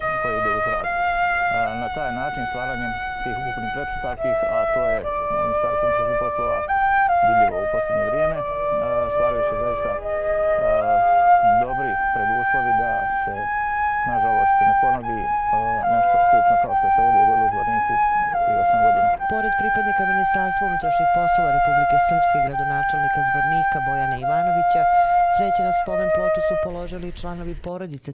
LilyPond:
\new Staff \with { instrumentName = "flute" } { \time 4/4 \tempo 4 = 72 dis''4 f''4 fis''2~ | fis''4 e''4 d''2 | g''8 f''8 dis''4 d''2 | dis''4 f''4 g''2 |
gis''4 g''4 gis''4 f''4 | g''4 gis''4 f''4 g''4~ | g''4 f''2 g''4~ | g''4 f''2 dis''4 | }